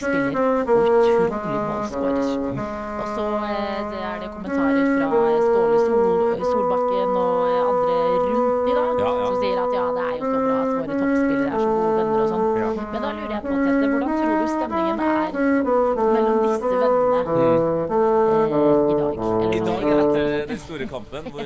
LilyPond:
\new Staff \with { instrumentName = "bassoon" } { \time 4/4 \tempo 4 = 94 cis'8 c'8 ais4 gis4 cis4 | gis2. cis'4 | ais2 b2~ | b1 |
c'4 cis'4 a2 | gis4 cis'4 dis'4 e'8 dis'8 | cis'8 b8 a4 b4 e4 | a4 d4 a,4 d4 | }